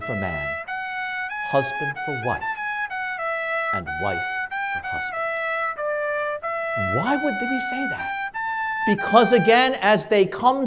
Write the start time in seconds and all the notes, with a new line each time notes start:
0.00 E5
0.67 F#5
1.29 G#5
1.95 F#5
2.23 G#5
2.40 A5
2.56 G#5
2.90 F#5
3.18 E5
3.86 F#5
4.50 G5
4.83 F#5
5.12 E5
5.76 D5
6.42 E5
7.05 F#5
7.98 G5
8.33 A5
8.97 G5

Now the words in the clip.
for man, husband for wife, and wife for husband. And why would we say that? Because again, as they come